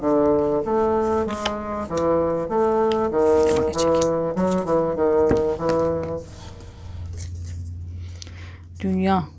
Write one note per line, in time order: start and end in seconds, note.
0.00 0.62 D3
0.65 1.25 A3
1.25 1.87 G#3
1.88 2.48 E3
2.48 3.10 A3
3.10 3.72 D#3
3.72 4.34 E3
4.35 4.64 F#3
4.64 4.95 E3
4.95 5.57 D#3
5.58 6.20 E3